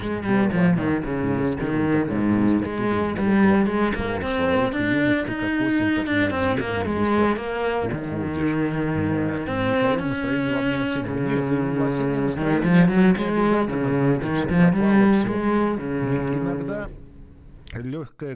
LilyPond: \new Staff \with { instrumentName = "cello" } { \time 4/4 \tempo 4 = 114 gis8 g8 f8 dis8 cis4 dis4 | gis,4 gis4 g4 gis8 ais8 | c'4 d'4 dis'4. d'8 | c'8 ais8 gis4 ais4 dis4~ |
dis2 c'4 cis'4~ | cis'4 cis2~ cis8 dis8 | f8 fis8 gis4 cis4 dis8 f8 | g4 gis4 cis2 | }